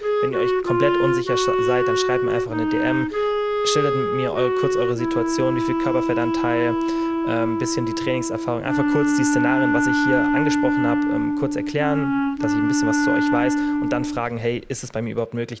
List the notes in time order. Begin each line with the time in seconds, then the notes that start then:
0.00 G#4
0.30 F#4
0.63 F4
1.23 F#4
2.48 D#4
3.10 G#4
4.32 F#4
4.95 E4
8.64 D4
11.76 C#4
12.36 D4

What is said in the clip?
Wenn ihr euch komplett unsicher seid, dann schreibt mir einfach eine DM, schildert mir eure, kurz eure Situation, wie viel Körperfettanteil, ein ähm, bisschen die Trainingserfahrung, einfach kurz die Szenarien, was ich hier angesprochen habe, ähm, kurz erklären, dass ich ein bisschen was zu euch weiß und dann fragen, hey, ist es bei mir überhaupt möglich?